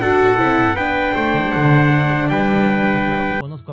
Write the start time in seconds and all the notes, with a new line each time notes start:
0.00 D4 F#4 A4 F#5
0.37 C4 E4
0.75 B3 D4 B4 G5
1.15 A3 C5
1.51 D3 F#5
2.29 G3 B4 G5